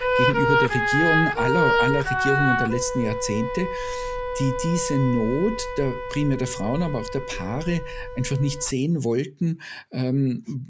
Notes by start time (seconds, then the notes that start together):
0.00 B4
0.33 A#4
0.68 G#4
1.35 A#4
2.04 F#4
2.69 B4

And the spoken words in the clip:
gegenüber der Regierung, aller, aller Regierungen der letzten Jahrzehnte die diese Not der primär der Frauen, aber auch der Paare einfach nicht sehen wollten, ähm,